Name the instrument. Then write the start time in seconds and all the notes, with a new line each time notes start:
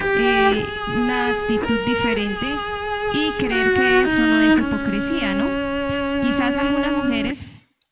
cello
0.00 G4
0.53 G#4
1.63 A#4
2.16 G#4
3.50 F#4
4.04 D#4
4.59 C#4